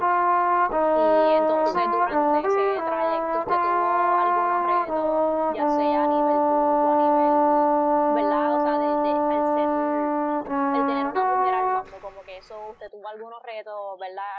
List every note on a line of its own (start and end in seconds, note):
0.00 0.70 F4
0.71 1.74 D#4
1.74 2.09 F4
2.09 2.43 D4
2.43 2.77 G4
2.77 3.47 E4
3.49 4.87 F4
4.87 5.57 D#4
5.57 10.45 D4
10.46 11.14 C#4
11.14 11.84 F#4